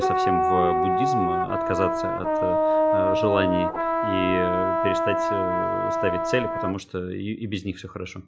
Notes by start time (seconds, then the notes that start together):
0.00 F#4
1.48 E4
2.23 D#4
3.75 E4